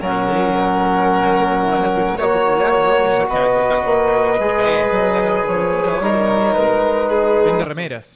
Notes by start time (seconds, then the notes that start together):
0.00 F#3 C#4 A#4 F#5
2.17 A#3 F#4 C#5
3.28 B3 B4 D#5
3.85 A#3
4.39 G#3 G#4
4.91 F#3
5.46 F3 C#5
6.00 G3 D#4 A#4
6.53 G#3 B4
7.09 G#4